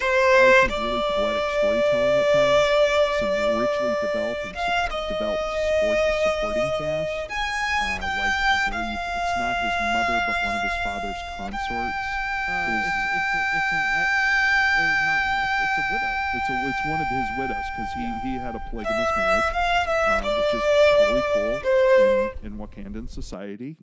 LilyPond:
\new Staff \with { instrumentName = "violin" } { \time 4/4 \tempo 4 = 86 c''4 d''2.~ | d''2~ d''8 f''8 dis''4~ | dis''2~ dis''8 gis''4 g''8~ | g''8 f''2.~ f''8~ |
f''8 g''2.~ g''8~ | g''1~ | g''2. e''4 | f''8 e''8 d''2 c''4 | }